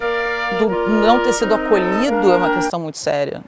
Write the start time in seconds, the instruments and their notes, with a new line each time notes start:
0.00 bassoon A#3, clarinet A#4, oboe D5, flute F5
0.68 clarinet F4, oboe A#4, flute D5
1.38 bassoon C4, clarinet D#4, flute D#5
1.72 oboe A4
2.05 bassoon A#3, clarinet D4, oboe A#4, flute F5
2.40 flute G5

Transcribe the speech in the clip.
do não ter sido acolhido é uma questão muito séria.